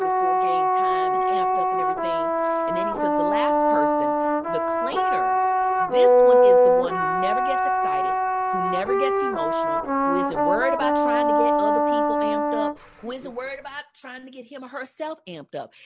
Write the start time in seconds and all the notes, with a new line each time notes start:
0.00 F#4
1.96 E4
2.96 D4
4.43 E4
4.94 F#4
5.89 B3
6.88 F#4
8.86 G4
9.34 E4
9.84 C#4
10.34 D4
10.58 E4
10.79 D4